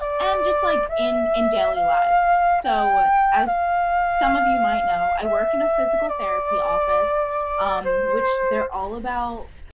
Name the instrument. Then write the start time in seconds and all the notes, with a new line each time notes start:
flute
0.00 D5
0.88 E5
1.74 F5
2.64 G5
3.46 F5
5.21 E5
6.08 D5
7.84 C5